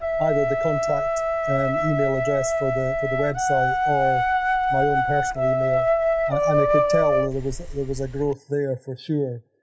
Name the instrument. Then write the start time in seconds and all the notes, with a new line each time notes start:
flute
0.00 E5
3.33 F#5
5.34 E5
6.30 D5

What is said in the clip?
either the contact um, email address for the for the website or my own personal email, and I could tell there was there was a growth there for sure.